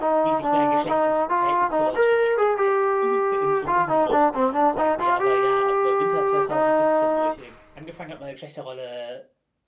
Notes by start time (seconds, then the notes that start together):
0.00 D#4
0.42 D4
0.88 D#4
1.29 F4
1.71 D#4
1.95 A#4
2.37 G#4
2.57 G4
3.66 F4
3.88 D#4
4.11 D4
4.34 C4
4.52 D4
4.77 D#4
4.99 F4
5.20 G4
6.50 D#4